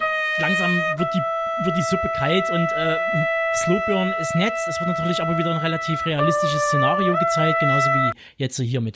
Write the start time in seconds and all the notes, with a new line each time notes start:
0.00 D#5
0.97 E5
6.17 D5
7.13 E5